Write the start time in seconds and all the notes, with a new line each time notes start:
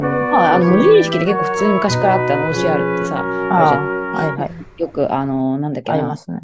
0.00 B3 F#4 B4 D5
0.62 E3 G4 C#5
0.93 D5
1.11 E5
1.24 F#3 F#4 A#4 C#5
1.57 E4
1.87 B2 D#4 F#4 B4
2.49 F3 C#4 G#4
3.12 F#3 F#4 A#4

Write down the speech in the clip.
うんあ、あの文字認識って結構普通に昔からあって、あの OCR ってさ、あはいはい。よく、あの、なんだっけなありま、すね。